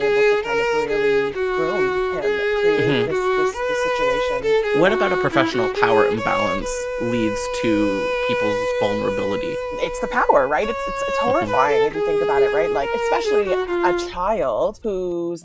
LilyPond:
\new Staff \with { instrumentName = "violin" } { \time 4/4 \tempo 4 = 136 gis'4 ais'4 gis'4 fis'4~ | fis'4 gis'2 fis'4 | b'2 a'8 gis'8 fis'4 | e'8 fis'8 gis'4 cis''4 b'4~ |
b'1~ | b'1 | cis''2 b'8 a'8 gis'4~ | gis'4 ais'4 gis'8 fis'8 f'4 | }